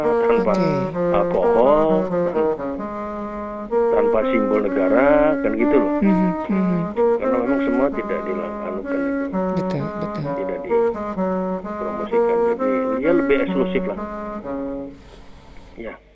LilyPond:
\new Staff \with { instrumentName = "bassoon" } { \time 4/4 \tempo 4 = 129 ais4 fis4 f4 ais8 gis8 | fis8 f8 dis8 cis8 gis2 | ais4 c'4 cis'2 | d'4 dis'4 gis4 ais8 c'8 |
cis'4 gis2 cis'4 | fis4 gis4 cis4 ais8 gis8 | fis4 gis4 ais4 c'4 | cis'4 fis4 gis4 cis4 | }